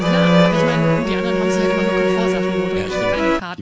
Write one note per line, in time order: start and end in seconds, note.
0.00 0.51 F3
0.00 1.05 G#4
0.00 1.03 B4
0.00 0.52 D5
0.51 1.02 E3
0.51 2.89 C#5
1.02 2.85 F#3
1.02 3.15 F#4
1.02 2.86 A#4
2.88 3.14 B3
2.88 3.40 B4
2.88 3.16 D5
3.15 3.40 C#4
3.15 3.40 E4
3.15 3.40 E5